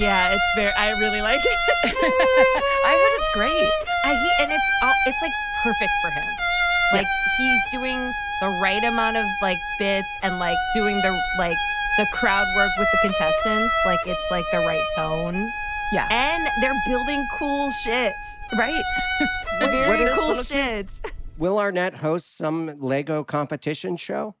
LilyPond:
\new Staff \with { instrumentName = "violin" } { \time 4/4 \tempo 4 = 94 f''4 fis''4 f''4 c''4 | cis''4 dis''4 f''4 g''4 | gis''2 f''4 g''4 | gis''1 |
fis''2 gis''4 fis''4 | e''8 dis''8 e''4 dis''2 | gis''1~ | gis''4 fis''4. e''4. | }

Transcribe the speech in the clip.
Yeah, it's very. I really like it. I heard it's great. I, he and it's all- it's like perfect for him. Like Yes. he's doing the right amount of like bits and like doing the like the crowd work with the contestants. Like it's like the right tone. Yeah. And they're building cool shit. Right. What- Very what cool shit. Will Arnett host some Lego competition show?